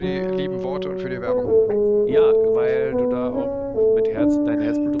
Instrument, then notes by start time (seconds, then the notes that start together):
tuba
0.00 F#3
1.25 B3
1.46 A3
1.67 G#3
2.10 A3
2.91 B3
3.33 C#4
3.74 A3
4.16 D4